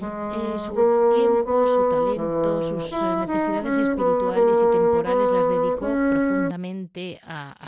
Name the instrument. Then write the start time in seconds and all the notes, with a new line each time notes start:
bassoon
0.00 G#3
0.75 A#3
1.44 B3
2.15 E3
2.91 E4
3.27 D#4
3.62 C#4
3.96 B3
4.33 A#3
5.03 B3
5.80 C#4